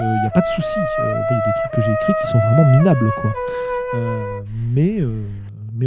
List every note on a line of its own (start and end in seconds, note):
0.00 0.28 F#5
0.31 0.58 E5
0.59 1.13 D#5
1.13 1.68 E5
1.69 2.23 D#5
2.23 2.79 E5
2.79 3.34 C#5
3.34 4.45 B4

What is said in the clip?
euh, n'y a pas de souci. Il y a des trucs que j'ai écrits qui sont vraiment minables, quoi. mais, mais